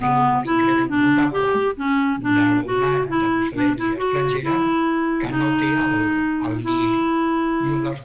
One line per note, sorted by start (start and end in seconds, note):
0.00 0.44 B3
0.44 0.88 E4
0.88 1.31 D4
1.31 1.75 G4
1.76 2.20 C#4
2.21 2.64 D4
2.64 3.07 F#4
3.07 3.51 E4
3.54 3.76 D4
3.77 3.96 E4
3.96 4.40 F#4
4.42 5.28 E4
5.28 6.61 D#4
6.62 7.94 E4